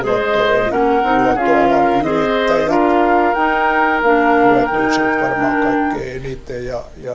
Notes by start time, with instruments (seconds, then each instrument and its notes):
0.00 bassoon G#3, clarinet G#4, oboe C5, flute D#5
0.68 bassoon A#3, clarinet C#4, oboe A#4, flute F#5
1.02 bassoon C4, clarinet D#4
1.34 bassoon C#4, clarinet F4, oboe G#4, flute F5
1.70 oboe A#4
2.02 bassoon C4, clarinet G#4, oboe C5, flute D#5
2.66 bassoon D4, clarinet F4, oboe A#4, flute F5
3.34 bassoon D#4, clarinet D#4, flute G5
4.02 bassoon A#3, clarinet D4, flute F5
4.66 bassoon D#3, clarinet D#4, flute G5
5.34 clarinet D4